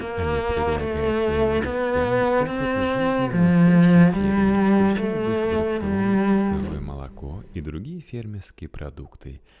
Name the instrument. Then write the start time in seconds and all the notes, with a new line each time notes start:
cello
0.00 A#3
0.79 A3
1.64 B3
2.46 C4
3.32 F3
4.12 G3
4.97 A3
5.80 G3